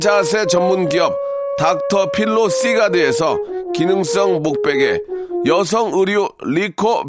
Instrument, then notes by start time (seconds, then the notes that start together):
horn
0.00 A#4
0.43 C5
0.81 C#5
2.45 C5
2.87 A#4
3.26 G#4
3.47 F#4
3.64 F4
4.04 A#4
4.46 G#4
5.08 F#4
5.29 F4